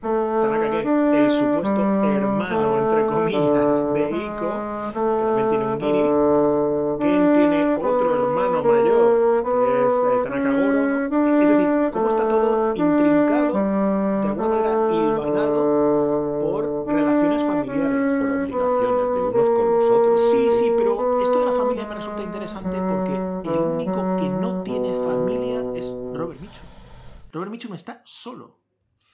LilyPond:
\new Staff \with { instrumentName = "bassoon" } { \time 4/4 \tempo 4 = 73 a4 d'4 g4 a4 | d4 gis4 a4 d4~ | d8 d'4 b4 ais4 b8~ | b8 cis'4 d'4 a4 d'8~ |
d'8 g4 a4 d4.~ | d8 d'4 cis'4 b4 ais8~ | ais4. b4 gis4 fis8~ | fis8 e8 fis4 b,2 | }